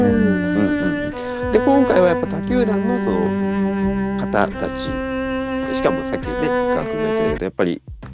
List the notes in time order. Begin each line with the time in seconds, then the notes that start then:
0.00 D4
1.12 B3
2.24 G3
4.53 C4
6.24 B3
6.79 A3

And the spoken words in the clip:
うんうんうん、で今回はやっぱ他球団のその方たちしかもさっきね川君が言ってたけどやっぱり